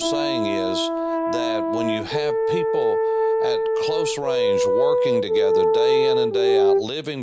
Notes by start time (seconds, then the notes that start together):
0.00 E4
2.11 A4
4.23 B4
5.26 A4
6.30 G4